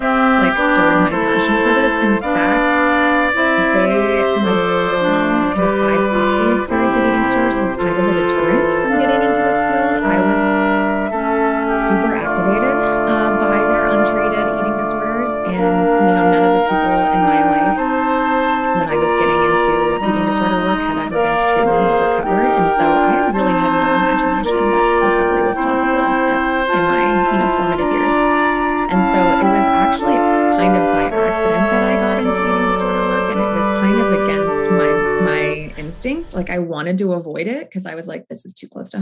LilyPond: <<
  \new Staff \with { instrumentName = "flute" } { \time 4/4 \tempo 4 = 54 e''8 d''8 c''4 f''4 e''4 | d''2 c''2 | f''4 e''2 d''4~ | d''2 f''4 g''4 |
a''4 ais''2 f''4 | g''4 a''4 ais''8 g''4. | a''4 ais''4 a''8 g''8 f''4 | e''4 d''2. | }
  \new Staff \with { instrumentName = "oboe" } { \time 4/4 g'4 a'4 d''4. c''8~ | c''4 b'4 g'4 a'4~ | a'4 ais'4 a'8 g'8 f'4~ | f'2 ais'2 |
c''4 d''4 dis''4 d''8 c''8 | ais'4 c''4 d''4 c''4~ | c''4 d''4 f''8 e''8 a'8 b'8 | cis''4 d''8 c''8 b'4 a'4 | }
  \new Staff \with { instrumentName = "clarinet" } { \time 4/4 c'8 d'8 e'4 d'4 e'8 g'8 | a'8 d'8 g'8 f'8 e'4 f'4 | d'2 cis'4 a4~ | a2 d'4 dis'4~ |
dis'4 f'4 dis'4 ais'8 gis'8 | g'8 f'8 dis'4 f'4 e'4 | f'2 e'4 f'8 g'8 | a'2~ a'8 g'4 fis'8 | }
  \new Staff \with { instrumentName = "bassoon" } { \time 4/4 c'8 b8 a4 b4 c'4 | f4 g4 c4 f8 e8 | d4 g4 a4 d4~ | d2 ais4 dis'8 d'8 |
c'4 ais4 g8 gis8 ais4 | dis'8 d'8 c'4 ais4 c'4 | f'8 e'8 d'4 cis'4 d'4 | a8 g8 fis4 g4 d4 | }
>>